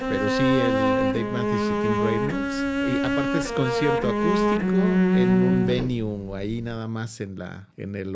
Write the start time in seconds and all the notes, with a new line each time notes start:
0.00 C4
1.14 G#3
2.30 C#4
3.45 A#3
4.02 G#3
4.61 F#3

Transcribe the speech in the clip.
pero sí el, el Dave Matthews y Tim Reynolds. Y aparte es concierto acústico en un venue ahí nada más en la en el